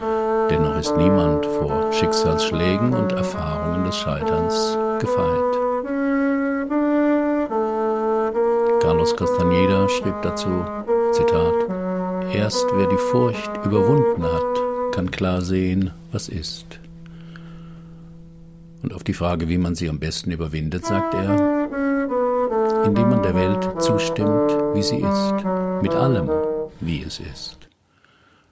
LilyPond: \new Staff \with { instrumentName = "bassoon" } { \time 4/4 \tempo 4 = 72 a4 d4 a4 gis8 fis8 | gis4 a4 b4 cis'4 | d'4 a4 ais4 b4 | gis4 ais4 fis4 b4 |
gis8 ais8 b4 e2~ | e1~ | e4 e'8 d'8 cis'8 b8 a8 g8 | fis8 e8 d4 g8 fis8 e8 dis8 | }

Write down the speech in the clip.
Dennoch ist niemand vor Schicksalsschlägen und Erfahrungen des Scheiterns gefeit. Carlos Castaneda schrieb dazu, Zitat, Erst wer die Furcht überwunden hat, kann klar sehen, was ist. Und auf die Frage, wie man sie am besten überwindet, sagt er, indem man der Welt zustimmt, wie sie ist, mit allem, wie es ist.